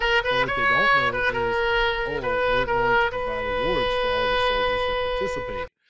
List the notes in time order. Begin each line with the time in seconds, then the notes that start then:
0.00 A#4
0.23 B4
0.47 C#5
1.12 B4
1.32 A#4
2.22 B4
2.66 A#4
3.11 B4